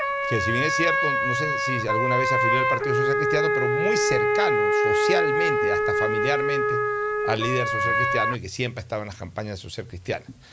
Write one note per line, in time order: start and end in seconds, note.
0.00 1.85 C#5
1.88 2.80 C5
2.80 7.40 G#4
7.40 8.32 C#5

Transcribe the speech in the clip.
que si bien es cierto, no sé si alguna vez se afilió al Partido Social Cristiano, pero muy cercano socialmente, hasta familiarmente, al líder social cristiano y que siempre estaba en las campañas social cristianas.